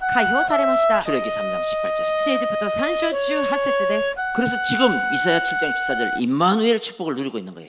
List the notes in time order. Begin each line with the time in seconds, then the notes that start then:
0.00 F#5
0.48 E5
1.04 D#5
3.11 C#5
4.15 F#5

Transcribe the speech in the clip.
解放されました 출애굽기 3장 18절입니다. 出エジプト3章18節です 그래서 지금 이사야 7장 14절 임마누엘의 축복을 누리고 있는 거예요.